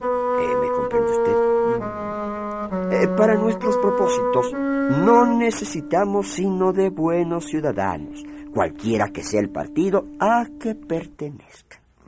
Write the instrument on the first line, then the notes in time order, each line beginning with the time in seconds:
bassoon
0.00 B3
0.90 A#3
1.79 G#3
2.69 F#3
3.59 B3
4.50 C#4
5.35 D4